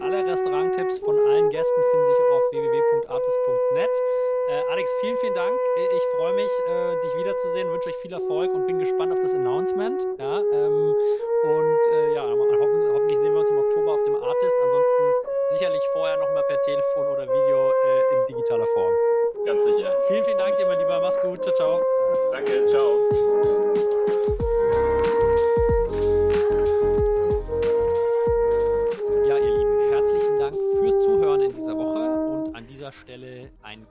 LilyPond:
\new Staff \with { instrumentName = "horn" } { \time 4/4 \tempo 4 = 59 fis'4 gis'8 b'4 ais'8 b'4~ | b'1 | fis'2 gis'4 ais'4 | gis'2 b'4 cis''4~ |
cis''4 c''4 ais'4 gis'8 cis''8~ | cis''4 c''4 gis'2 | ais'4. gis'4. ais'4~ | ais'8 gis'4. g'4 dis'4 | }